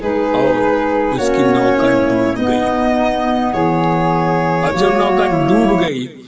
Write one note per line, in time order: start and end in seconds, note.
0.00 1.18 G#3
0.00 1.20 D#4
0.00 1.16 G#4
0.00 1.17 B4
1.16 2.36 A#3
1.16 2.38 C#4
1.16 1.75 F#4
1.16 2.35 C#5
1.77 2.36 E4
2.35 3.53 B3
2.35 4.72 B3
2.35 3.54 D#4
2.35 3.53 D#5
3.53 4.71 E3
3.53 4.71 G#4
3.53 5.88 C#5
4.71 5.88 F#3
4.71 5.88 A#3
4.71 5.32 F#4
5.32 5.88 E4